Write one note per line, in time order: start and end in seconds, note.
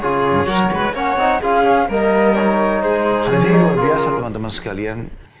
0.00 0.46 C#3
0.00 0.46 F4
0.00 0.48 G#4
0.00 0.94 C#5
0.46 0.69 F#3
0.46 0.93 F#4
0.46 0.71 A#4
0.72 0.93 G#3
0.72 0.94 B4
0.93 1.16 A#3
0.93 1.18 C#4
0.93 1.40 C#5
0.93 1.41 F#5
1.16 1.40 C4
1.16 1.41 D#4
1.40 1.88 C#4
1.40 1.64 F4
1.40 1.87 G#4
1.40 1.90 F5
1.64 1.88 C#4
1.88 2.82 G3
1.88 2.36 A#3
1.88 2.82 A#4
1.88 2.35 D#5
2.35 3.28 D#4
2.35 2.82 C#5
2.82 3.29 G#3
2.82 4.23 G#4
2.82 3.29 C5
3.28 3.77 F3
3.28 3.51 C#4
3.28 3.78 C#5
3.51 3.74 D#4
3.76 4.24 C#3
3.76 4.23 F4
3.76 4.26 A#4